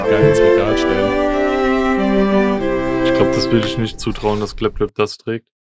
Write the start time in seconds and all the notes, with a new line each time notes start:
0.00 A3 E4 A4 C5
0.36 F4
0.65 B3 E4 G4 D5
1.00 D4
1.32 C4 E5
1.63 C4
1.96 G3 D5
2.30 B3
2.57 C3 E4 C5